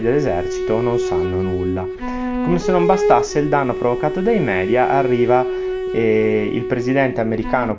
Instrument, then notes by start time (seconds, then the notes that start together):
viola
0.00 F#4
1.99 B3
2.60 G#4
3.28 F#4
7.41 B3